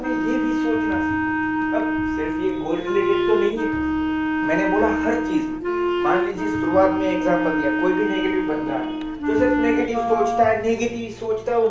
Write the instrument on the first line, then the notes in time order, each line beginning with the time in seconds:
clarinet
0.00 D#4
2.82 F4
3.54 D#4
5.61 F4
6.34 D#4
9.18 D4
9.89 A#3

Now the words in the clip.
में ये भी सोचना सीखो। अब सिर्फ़ ये गोल रिलेटेड तो नहीं है। मैंने बोला हर चीज़ में। मान लीजिए शुरुआत में एग्ज़ाम्पल दिया, कोई भी नेगेटिव बंदा है, जो सिर्फ़ नेगेटिव सोचता है नेगेटिव सोचता है, वो